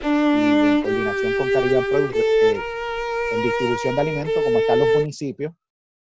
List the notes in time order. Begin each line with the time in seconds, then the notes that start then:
0.02 D4
0.84 G4
2.13 A4
2.54 A#4
4.25 A4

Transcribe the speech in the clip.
y en coordinación con Caribbean Produce, eh, en distribución de alimentos, como están los municipios,